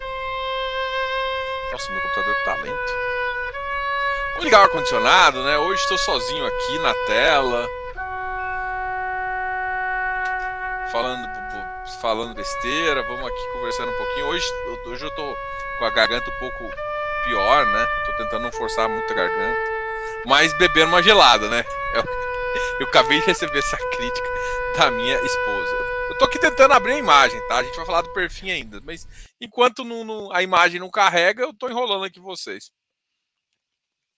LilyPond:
\new Staff \with { instrumentName = "oboe" } { \time 4/4 \tempo 4 = 68 c''2 cis''4 b'4 | cis''4 b'4 cis''4 b'4~ | b'4 fis'2.~ | fis'2 cis''4 b'4~ |
b'4 cis''2 d''4~ | d''4 a'2 d''4~ | d''8 cis''8 b'4 a'8 d''8 b'4~ | b'1 | }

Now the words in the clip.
Nossa, meu computador tá lento. Vamos ligar o ar-condicionado, né? Hoje estou sozinho aqui na tela. Falando, falando besteira, vamos aqui conversando um pouquinho. Hoje, hoje eu tô com a garganta um pouco pior, né? Eu tô tentando não forçar muito a garganta. Mas beber uma gelada, né? Eu, eu acabei de receber essa crítica da minha esposa. Eu tô aqui tentando abrir a imagem, tá? A gente vai falar do perfil ainda, mas enquanto não, não, a imagem não carrega, eu tô enrolando aqui vocês.